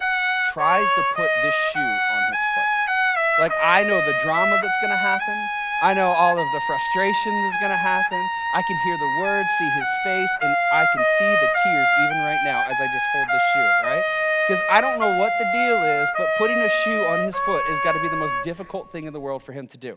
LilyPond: \new Staff \with { instrumentName = "trumpet" } { \time 4/4 \tempo 4 = 104 fis''4 cis''4 dis''4 fis''4 | gis''4 fis''8 e''8 dis''4. e''8 | fis''4 gis''2 ais''4~ | ais''4 gis''4 ais''2 |
gis''4 fis''4 f''4 dis''4 | f''4 g''4 gis''4 f''4 | dis''2 f''2 | dis''2 cis''2 | }